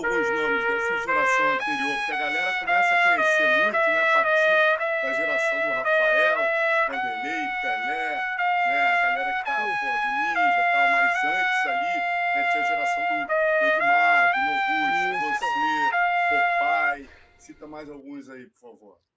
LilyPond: \new Staff \with { instrumentName = "trumpet" } { \time 4/4 \tempo 4 = 113 ais'2 c''4 gis''4 | fis''4 f''4 dis''4 e''4 | dis''4 e''2 dis''4 | e''4 fis''2~ fis''8. f''16~ |
f''4~ f''16 fis''8 gis''4.~ gis''16 f''8~ | f''4 fis''4 f''2~ | f''4 dis''4 f''4 g''4~ | g''8 gis''8 ais''4 f''2 | }